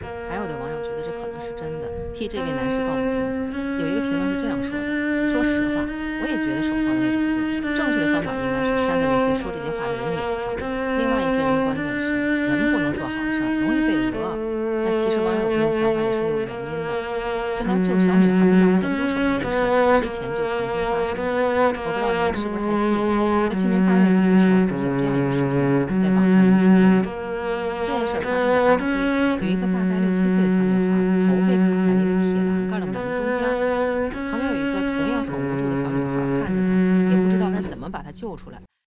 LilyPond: \new Staff \with { instrumentName = "cello" } { \time 4/4 \tempo 4 = 51 ais2 c'4 cis'4 | d'4 dis'4. d'8 c'4 | ais4 c'4 d'4 dis'4 | a2 ais4 fis4 |
cis'8 b8 ais4 b8 ais8 gis4 | fis4 cis4 fis4 ais4 | b8 cis'8 fis2. | b4 cis'4 cis4 fis4 | }